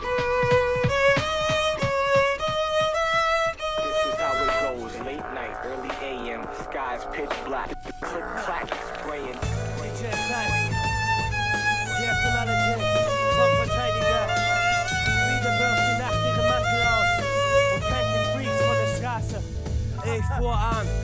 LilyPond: \new Staff \with { instrumentName = "violin" } { \time 4/4 \tempo 4 = 101 b'4. cis''8 dis''4 cis''4 | dis''4 e''4 dis''4 e''4 | fis''1~ | fis''1~ |
fis''4 gis''4 a''4 gis''4 | fis''4 f''8 dis''8 cis''4 dis''4 | f''4 fis''4 f''4 dis''4 | f''4 cis''4 dis''4 cis''4 | }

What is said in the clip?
This is how it goes. Late night, early AM, skies pitch black. Click clack, spraying. DJ Sykes, personality, Frontverteidiger. Wieder wirft die Nacht ihren Mantel aus und fängt die Freaks von der Straße. Ich fuhr an,